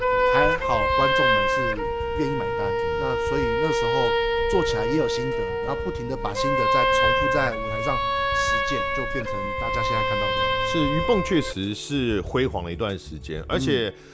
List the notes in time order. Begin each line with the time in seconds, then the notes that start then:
0.00 B4
0.60 C5
1.77 A#4
6.34 C5
7.51 C#5
9.25 C5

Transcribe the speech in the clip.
还好，观众们是愿意买单。那所以那时候。做起来也有心得，然后不停的把心得再重复在舞台上实践，就变成大家现在看到的样子。是鱼蹦确实是辉煌了一段时间，而且，